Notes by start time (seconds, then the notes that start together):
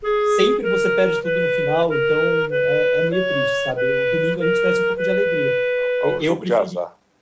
0.02 G#4
0.61 A#4
1.23 B4
1.88 A#4
2.50 B4
3.11 C#5
3.75 B4
4.38 A#4
4.97 B4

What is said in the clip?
sempre você perde tudo no final, então é, é meio triste, sabe? O domingo a gente merece um pouco de alegria. O eu preferi,